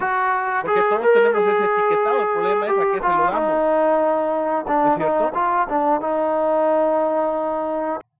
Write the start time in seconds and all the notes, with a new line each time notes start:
0.00 F#4
0.66 G#4
1.02 A#4
1.33 G#4
2.67 G4
3.02 F4
3.32 D#4
4.67 D4
4.99 D#4
5.34 F4
5.68 D4
6.00 D#4